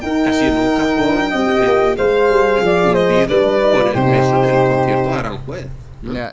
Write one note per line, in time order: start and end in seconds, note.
0.00 1.32 D#4
0.00 1.00 D#4
0.00 1.29 A#4
0.00 1.96 G5
1.01 1.33 D4
1.29 1.64 C4
1.29 1.98 G4
1.29 1.94 D#5
1.64 1.97 A#3
1.97 2.29 G#3
1.97 3.28 G#4
1.97 2.62 C5
1.97 2.94 F5
2.29 2.61 G3
2.61 3.26 F3
2.61 2.93 D5
2.93 3.26 C5
2.93 3.27 D#5
3.28 3.94 G3
3.28 3.60 D4
3.28 3.93 B4
3.28 3.93 D5
3.60 3.77 D#4
3.77 3.92 F4
3.92 5.25 C3
3.92 5.23 D#4
3.92 5.24 G4
3.92 5.24 C5